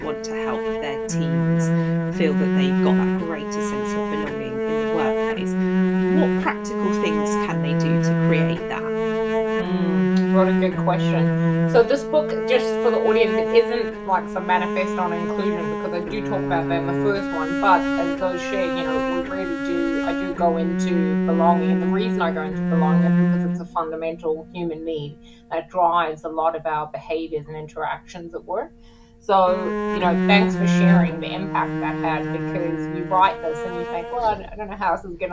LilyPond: \new Staff \with { instrumentName = "cello" } { \time 4/4 \tempo 4 = 56 a4 e4 fis4 gis4 | a4 fis4 gis4 e4 | a4 fis4 e4 a4~ | a4 gis2 cis4 |
cis'4 c'4 cis'4 fis4~ | fis4 f4 ais2~ | ais2.~ ais8 gis8 | fis8 f8 dis2 ais4 | }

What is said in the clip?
want to help their teams feel that they've got that greater sense of belonging in the workplace, what practical things can they do to create that? Mm, what a good question. So this book, just for the audience, it isn't like some manifest on inclusion because I do talk about that in the first one. But as Zoe shared, you know, we really do. I do go into belonging, and the reason I go into belonging is because it's a fundamental human need that drives a lot of our behaviors and interactions at work. So, you know, thanks for sharing the impact that had because you write this and you think, well, I don't know how this is going